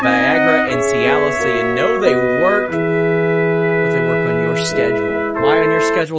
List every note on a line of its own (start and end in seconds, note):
0.00 0.67 C4
0.00 0.67 D#4
0.00 0.68 D#5
0.00 0.33 G#5
0.33 0.67 F#5
0.67 1.03 C#4
0.67 1.34 G#4
0.67 2.02 C#5
0.67 2.01 E5
1.04 1.38 B3
1.38 2.04 A#3
1.38 2.69 F#4
2.01 2.68 B3
2.01 5.34 B4
2.01 2.67 D#5
2.68 4.68 E3
2.68 4.69 G#4
2.68 5.35 E5
4.69 5.37 G#3
4.69 6.02 E4
5.34 6.02 A3
5.34 6.01 A4
5.34 6.02 C5